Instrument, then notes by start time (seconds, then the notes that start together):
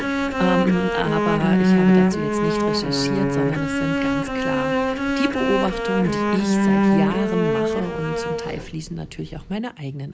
cello
0.00 C#4
0.31 C4
0.70 A#3
1.04 G#3
1.42 F#3
2.11 G#3
2.82 C#3
3.55 C#4
4.26 C4
4.97 C#4
5.33 C4
5.69 A#3
6.06 G#3
6.39 G3
7.12 A3
7.83 A#3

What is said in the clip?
Ähm, aber ich habe dazu jetzt nicht recherchiert, sondern es sind ganz klar die Beobachtungen, die ich seit Jahren mache und zum Teil fließen natürlich auch meine eigenen